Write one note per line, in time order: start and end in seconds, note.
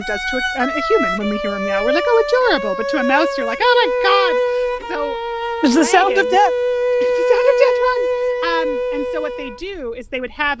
0.00 0.59 F#5
0.59 1.19 E5
1.21 2.41 D5
2.41 3.59 C#5
3.59 4.79 B4
4.81 5.99 A#4
5.99 9.59 B4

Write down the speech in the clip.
it does to a, a, a human when we hear a meow. We're like, oh, adorable. But to a mouse, you're like, oh my God. So It's the sound of death. it's the sound of death run. Um, and so what they do is they would have